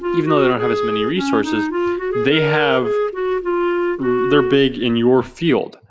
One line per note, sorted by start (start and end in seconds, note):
0.00 0.23 F4
0.23 0.52 F#4
0.55 1.12 G#4
1.15 1.42 C#4
1.42 1.70 D#4
1.70 1.97 F4
1.97 2.11 F#4
2.11 2.26 G#4
2.29 2.82 A#4
2.82 3.10 G#4
3.12 3.41 F#4
3.41 3.98 F4
3.99 4.56 F#4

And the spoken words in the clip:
even though they don't have as many resources they have they're big in your field